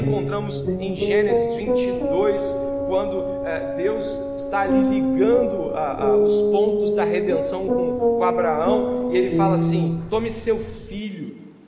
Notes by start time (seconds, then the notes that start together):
0.00 C#3
0.65 F#3
1.00 G#3
1.28 A#3
1.66 B3
2.00 C#4
4.67 C4
5.30 C#4
6.00 G#3
7.29 C#4
7.67 B3
7.99 A#3
8.64 B3
9.29 E3